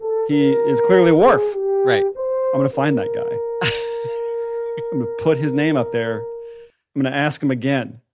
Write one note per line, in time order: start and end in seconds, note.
0.00 0.30 A4
0.30 1.21 A#4
1.21 1.52 G#4
1.52 2.13 G4
2.15 2.72 C5
2.72 6.70 A#4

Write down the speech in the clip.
He is clearly Worf. right. I'm going to find that guy. I'm going to put his name up there. I'm going to ask him again.